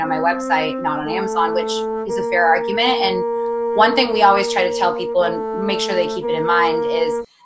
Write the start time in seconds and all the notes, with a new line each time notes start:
0.00 C4
1.03 A3
2.07 A#3
5.18 A3
6.20 A#3